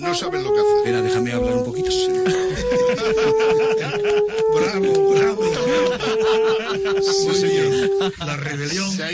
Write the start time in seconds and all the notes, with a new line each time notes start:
0.01 F4
0.25 F#4
0.44 G#4
0.85 F#4
1.27 B3
1.70 F#4
2.58 B4
2.98 A4
3.88 G#4
4.30 A4
4.70 G4
5.35 A4
5.55 B4
5.99 A4
6.65 G4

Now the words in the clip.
no saben lo que hacer. Espera, déjame hablar un poquito. Bravo, bravo. Muy bien. La rebelión.